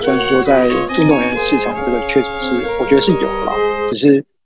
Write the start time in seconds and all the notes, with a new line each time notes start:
0.00 A#3 F#4 C#5 F#5
0.45 B3 B4 D#5
0.68 F4 C#5
0.88 C4 D#4 D#5 G#5
1.10 C#5
1.33 A#3 G#4 C5
1.55 G#3
1.74 C#4 C#5 F5
2.40 C4
2.62 A#3 A#4
2.84 G#3
3.05 G3 D#5
3.50 G#3 G#4 C5